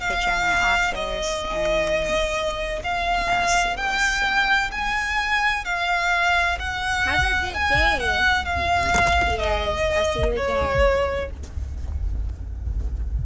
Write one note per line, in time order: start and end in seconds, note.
0.00 0.94 F5
0.95 2.82 D#5
2.83 3.76 F5
3.76 4.70 G5
4.71 5.64 G#5
5.64 6.58 F5
6.58 7.52 F#5
7.53 7.99 G#5
7.99 8.45 F#5
8.45 9.38 F5
9.38 10.32 D#5
10.36 11.30 C#5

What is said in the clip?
picture of my office and yeah, let's see what's up. Have a good day. You too, thank you. Yes, I'll see you again.